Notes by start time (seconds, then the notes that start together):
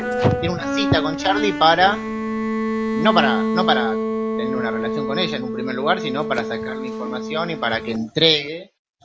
0.00 B3
0.59 C#4
1.19 D4
1.83 A3